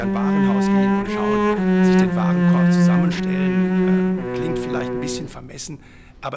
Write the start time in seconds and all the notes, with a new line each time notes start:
0.00 G3
1.06 G#3
1.56 F#3
2.06 F3
3.16 F#3
4.18 B2